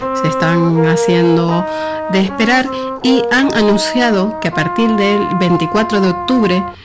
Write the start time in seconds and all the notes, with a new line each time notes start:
0.00 C4
0.73 A#3
1.49 D#4
2.27 C#4
2.63 C4
3.02 A#3
3.40 D#4
4.51 F4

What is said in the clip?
Se están haciendo de esperar y han anunciado que a partir del 24 de octubre